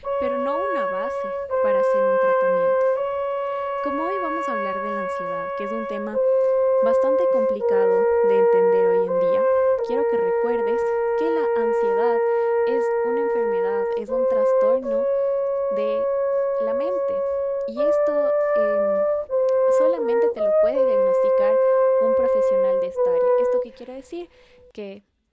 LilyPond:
\new Staff \with { instrumentName = "horn" } { \time 4/4 \tempo 4 = 81 cis''2 c''2 | cis''1~ | cis''16 c''2 ais'4.~ ais'16~ | ais'16 c''4 ais'2~ ais'8.~ |
ais'2. c''4 | cis''1 | d''2 c''4 ais'8 dis''8 | c''2. b'4 | }